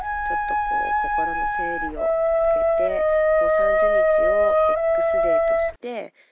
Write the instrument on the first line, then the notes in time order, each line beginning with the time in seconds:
flute
0.00 G#5
1.96 E5
2.89 D#5
4.75 E5